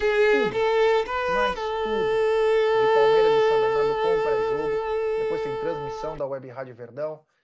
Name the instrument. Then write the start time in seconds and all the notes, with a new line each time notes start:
violin
0.00 G#4
0.53 A4
1.06 B4
1.55 A4